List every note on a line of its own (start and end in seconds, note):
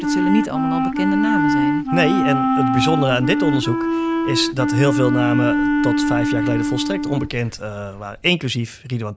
0.00 0.45 D4
0.51 0.93 C4
0.93 1.83 D4
1.83 3.18 C4
3.18 3.62 D4
3.62 4.52 E4
4.56 7.29 D4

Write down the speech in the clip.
Het zullen niet allemaal al bekende namen zijn. Nee, en het bijzondere aan dit onderzoek is dat heel veel namen tot vijf jaar geleden volstrekt onbekend uh, waren, inclusief Ridwan